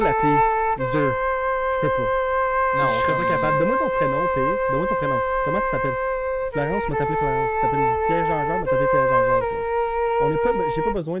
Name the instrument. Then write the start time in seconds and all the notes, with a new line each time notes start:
flute
0.00 A4
0.78 C5
6.51 A#4
6.92 A4
8.65 C5
9.41 A#4